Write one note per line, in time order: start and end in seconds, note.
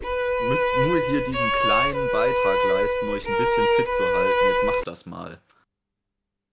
0.03 1.32 B4
1.32 1.92 C#5
1.92 3.21 B4
3.24 3.85 A#4
3.85 4.82 B4